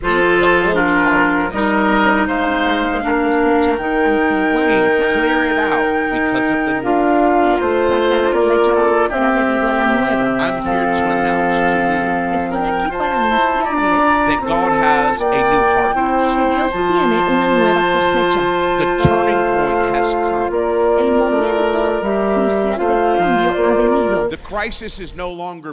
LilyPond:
<<
  \new Staff \with { instrumentName = "flute" } { \time 4/4 \tempo 4 = 79 c''4 ais'4 dis''4 f''4~ | f''4 g''2.~ | g''4 f''4 c''4 d''4 | e''2 f''2~ |
f''8 g''8 a''4 ais''4 a''4 | g''2 a''2~ | a''4 f''2 d''4~ | d''4 e''4 f''4 d''4 | }
  \new Staff \with { instrumentName = "oboe" } { \time 4/4 a'4 f'4 ais'4 c''4 | ais'1~ | ais'2 c''4 ais'8 a'8 | g'2 a'2~ |
a'8 ais'8 c''4 d''4 a'4 | d''4 c''2.~ | c''2. ais'4~ | ais'2 c''4. ais'8 | }
  \new Staff \with { instrumentName = "clarinet" } { \time 4/4 f'4 d'4 dis'2 | d'4 dis'2.~ | dis'4 f'2. | c'1~ |
c'4 f'2.~ | f'4 e'4 f'2~ | f'1~ | f'4 g'4 f'2 | }
  \new Staff \with { instrumentName = "bassoon" } { \time 4/4 f2 g4 gis4 | ais4 dis2. | dis'4 d'4 a4 ais4 | c'4 c4 f2~ |
f4 f'8 e'8 d'4 c'4 | ais4 c'4 f2~ | f4 a2 ais4 | a4 g4 a8 f8 ais4 | }
>>